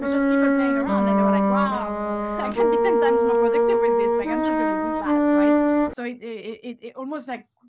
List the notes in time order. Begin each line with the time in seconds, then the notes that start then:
0.00 C#4
0.87 G3
1.69 G#3
2.55 A#3
4.23 D#4
5.04 D4